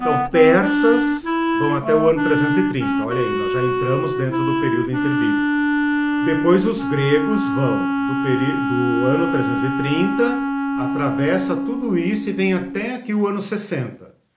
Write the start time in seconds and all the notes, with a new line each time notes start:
0.00 B3
0.32 C4
0.59 D4
1.22 E4
1.81 A3
2.13 D4
2.76 C#4
3.07 F#4
4.28 E4
4.90 D4
6.73 C#4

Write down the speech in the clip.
Então, persas vão até o ano 330, olha aí, nós já entramos dentro do período interbíblico. Depois os gregos vão do, do ano 330, atravessa tudo isso e vem até aqui o ano 60.